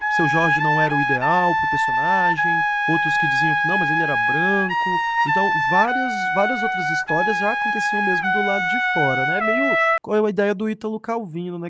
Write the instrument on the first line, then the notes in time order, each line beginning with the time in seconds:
trumpet
0.00 G#5
0.59 A5
0.89 G#5
1.20 A5
2.36 G#5
4.69 A#5
5.27 A5
5.87 F#5
7.06 G#5
8.23 F#5
9.41 E5